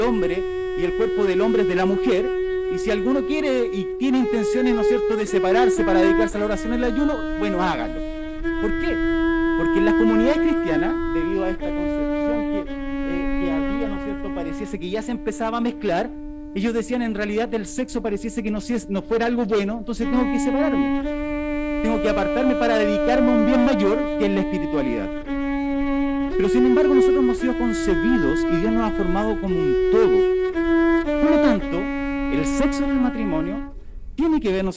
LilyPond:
\new Staff \with { instrumentName = "viola" } { \time 4/4 \tempo 4 = 57 fis'1 | gis'4 fis'8 e'8 dis'2 | e'2. d'4 | cis'2 d'2~ |
d'2. cis'4 | d'1 | cis'4 fis'4 e'2 | fis'4 e'8 d'8 cis'2 | }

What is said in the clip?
hombre, y el cuerpo del hombre es de la mujer, y si alguno quiere y tiene intenciones, ¿no es cierto?, de separarse para dedicarse a la oración y el ayuno, bueno, hágalo. ¿Por qué? Porque en las comunidades cristianas, debido a esta concepción que, eh, que había, ¿no es cierto?, pareciese que ya se empezaba a mezclar, ellos decían en realidad el sexo pareciese que no, no fuera algo bueno, entonces tengo que separarme tengo que apartarme para dedicarme a un bien mayor que es la espiritualidad. Pero sin embargo, nosotros hemos sido concebidos y Dios nos ha formado como un todo. Por lo tanto, el sexo en el matrimonio tiene que ver, ¿no es